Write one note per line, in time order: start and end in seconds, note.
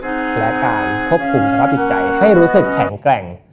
0.00 1.15 C4
0.00 1.17 D#4
0.00 1.74 G#4
0.00 1.17 F#5
1.17 1.75 C#4
1.17 2.34 C#4
1.17 1.75 F5
1.75 2.33 A#3
1.75 2.89 F#4
1.75 2.33 F#5
2.33 2.89 B3
2.33 2.61 B3
2.33 2.89 D#5
2.61 2.89 C#4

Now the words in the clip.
และการควบคุมสภาพจิตใจให้รู้สึกแข็งแกร่ง